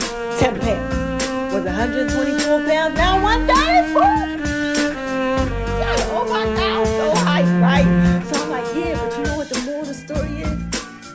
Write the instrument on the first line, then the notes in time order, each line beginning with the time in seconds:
cello
0.00 A#3
0.58 C4
1.67 D4
2.75 D#4
4.38 D4
4.93 C4
5.47 A#3
6.02 A3
7.12 F3
8.21 A#3